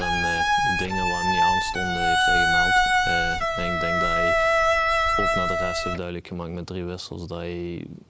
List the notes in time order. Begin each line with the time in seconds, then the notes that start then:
0.00 G#5
0.89 A5
1.74 F#5
3.40 E5